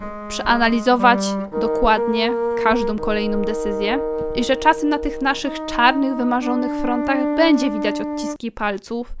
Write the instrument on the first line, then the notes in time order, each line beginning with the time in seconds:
bassoon
0.00 G#3
0.97 G3
1.51 D#3
1.94 A#3
2.96 D#3
5.42 D#4
6.39 D4